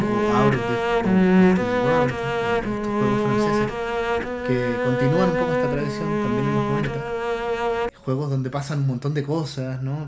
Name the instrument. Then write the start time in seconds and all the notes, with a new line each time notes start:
cello
0.00 G#3
0.54 A#3
1.04 F#3
1.56 B3
2.10 A#3
2.64 G#3
3.68 A#3
4.23 B3
5.78 G#3
6.86 A#3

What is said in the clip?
O Out of, This- of This World, eh, estos juegos franceses que continúan un poco esta tradición también en los 90 juegos donde pasan un montón de cosas, ¿no?